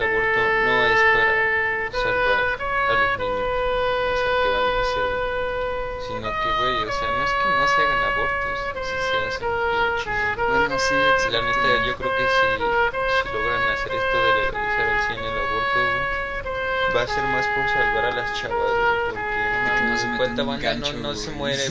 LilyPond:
\new Staff \with { instrumentName = "oboe" } { \time 4/4 \tempo 4 = 94 a'2. b'4 | cis''4 b'2.~ | b'4.~ b'16 dis''4 cis''4~ cis''16~ | cis''4.~ cis''16 c''4 ais'4 gis'16~ |
gis'16 ais'8 c''4 cis''4 c''4 ais'16~ | ais'16 c''8 cis''4 c''4 gis'4 cis''16~ | cis''4.~ cis''16 c''4 gis'4~ gis'16~ | gis'4 ais'4 gis'2 | }